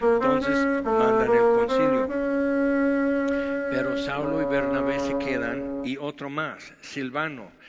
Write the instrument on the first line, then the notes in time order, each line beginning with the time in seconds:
bassoon
0.00 A#3
0.20 C4
0.40 C#4
0.84 A3
1.26 A#3
1.67 C4
2.08 C#4
4.20 C#3